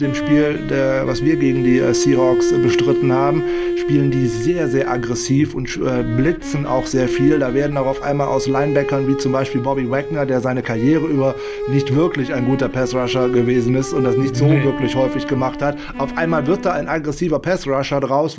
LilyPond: \new Staff \with { instrumentName = "viola" } { \time 4/4 \tempo 4 = 113 d'4 dis'4 f'2~ | f'1~ | f'2. dis'4 | cis'8 dis'8 f'4 dis'8 gis'4.~ |
gis'1 | ais'4 gis'2 cis'4 | fis'2 g'4 d'4~ | d'2 b2 | }